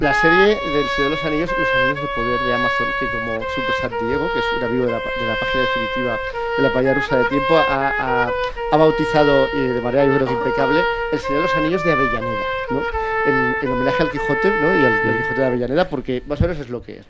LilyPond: \new Staff \with { instrumentName = "oboe" } { \time 4/4 \tempo 4 = 123 gis'4 cis''2 c''4 | cis''2. c''4 | ais'2 c''2~ | c''4 ais'4 gis'8 ais'8 c''4 |
gis'8 ais'8 b'8 ais'2~ ais'8~ | ais'8 a'8 ais'2 c''4 | d''4 c''4 ais'8 a'4. | b'4 a'2. | }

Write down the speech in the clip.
la serie del Señor los Anillos, Los Anillos de Poder de Amazon, que como Super Sat Diego, que es un amigo de la, de la página definitiva de la paella rusa de tiempo, ha, ha- ha bautizado eh, de manera yo creo que impecable El Señor de los Anillos de Avellaneda, ¿no? En, en homenaje al Quijote, ¿no? Y al, al Quijote de Avellaneda, porque más o menos es lo que es.